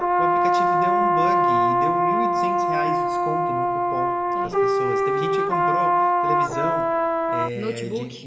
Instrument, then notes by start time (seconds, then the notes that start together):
trombone
0.00 F4
4.52 G4
5.50 F4
6.51 E4